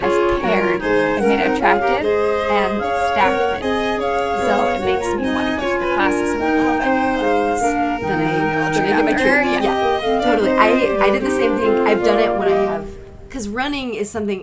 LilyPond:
<<
  \new Staff \with { instrumentName = "flute" } { \time 4/4 \tempo 4 = 150 cis''2 gis''4 fis''4 | f''4 dis''2 f''4 | fis''4 gis''4 f''2 | fis''8 ais''8 gis''2. |
g''2 f''2 | g''2. gis''4 | g''4 f''4 dis''4 d''4 | c''2 d''4 dis''4 | }
  \new Staff \with { instrumentName = "violin" } { \time 4/4 gis'4 ais'4 c''4 ais'4 | gis'8 ais'8 c''2 cis''4~ | cis''4 dis''4 cis''2~ | cis''4 dis''4 cis''8 b'8 ais'4~ |
ais'4 c''2 ais'4~ | ais'2. c''8 d''8 | dis''4. d''8 c''4. b'8 | g'4 f'2 g'4 | }
  \new Staff \with { instrumentName = "clarinet" } { \time 4/4 f'4 fis'8 f'8 dis'4 cis'8 dis'8 | f'8 g'8 gis'2. | ais'4 gis'2. | fis'8 f'8 dis'4 f'2 |
dis'2. d'4 | dis'2.~ dis'8 f'8 | g'4 c'8 d'8 dis'8 f'8 g'4 | dis'8 d'8 c'4 ais2 | }
  \new Staff \with { instrumentName = "tuba" } { \time 4/4 cis'4 fis4 gis4 ais8 c'8 | cis'4 gis2 cis'4 | c'8 ais8 c'4 cis'4 b4 | ais4 c'4 cis'4 d'4 |
dis'4 c'4 gis4 ais4 | dis2 dis'8 d'8 c'4~ | c'8 ais8 a8 b8 c'4 g4 | c'8 ais8 a4 ais4 g4 | }
>>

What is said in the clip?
I've paired. Yes. I've made it attractive and stacked it. So it makes me want to go to the classes. I'm like, oh, if I do, I can just then you know, I, go get a little then I get my after. treat. Yeah. totally. I I mm. did the same thing. I've done it when I have because running is something.